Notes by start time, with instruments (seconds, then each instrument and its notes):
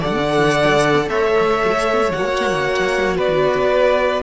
0.00 cello D3, viola A4, violin D5 F#5
1.07 cello A3, violin C#5 E5
2.11 cello A#3, viola F#4, violin F#5
3.16 cello B3, violin B4 D5